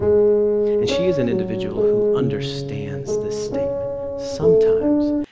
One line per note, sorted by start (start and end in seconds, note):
0.00 0.87 G#3
0.88 1.29 C#4
1.29 1.73 F#3
1.75 2.18 G#3
2.18 3.05 C#3
3.07 3.50 G#3
3.51 4.39 C#4
4.41 4.80 A3
4.80 5.24 D4